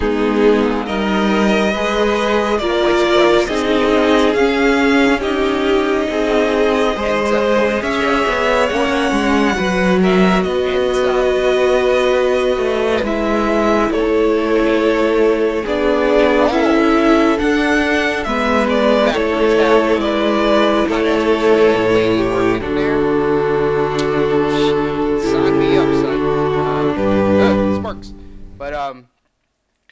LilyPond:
<<
  \new Staff \with { instrumentName = "violin" } { \time 4/4 \tempo 4 = 69 gis'4 dis''2 d''4 | dis''4 f''4 dis''2~ | dis''4 e''4 fis''4. e''8 | dis''2. e''4 |
cis''2 d''4 e''4 | fis''4 e''8 d''8 cis''4 d''4 | cis''2 a'2~ | a'2. b'4 | }
  \new Staff \with { instrumentName = "violin" } { \time 4/4 dis'4 ais'4 b'4 ais'4 | gis'2 g'4 gis'4 | c''4 cis''2 b'8 ais'8 | b'1 |
a'2 gis'4 a'4~ | a'4 b'4 a'4 b'4 | a'4. g'8 fis'2~ | fis'4 g'4 fis'4 g'4 | }
  \new Staff \with { instrumentName = "viola" } { \time 4/4 b4 dis'4 gis'4 f'4 | dis'4 cis'4 dis'2 | gis'2 cis'4 fis'4~ | fis'2. e'4~ |
e'2 d'4 e'4 | d'4 b4 e'2~ | e'2 d'2~ | d'4 e'4 d'2 | }
  \new Staff \with { instrumentName = "cello" } { \time 4/4 gis4 g4 gis4 ais4 | c'4 cis'2 c'4 | gis4 cis'8 b8 ais8 gis8 fis4 | b2~ b8 a8 gis4 |
a2 b4 cis'4 | d'4 gis4 a4 gis4 | a4 a,4 d2~ | d4 cis4 d4 g,4 | }
>>